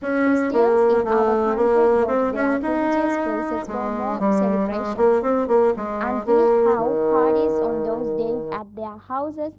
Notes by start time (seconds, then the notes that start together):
0.01 C#4
0.52 A#3
1.04 A3
1.56 A#3
2.07 C4
2.34 C#4
2.61 D#4
3.67 G#3
4.19 G3
4.69 G#3
4.96 A#3
5.22 C4
5.47 A#3
5.76 G#3
6.25 A#3
6.77 D#3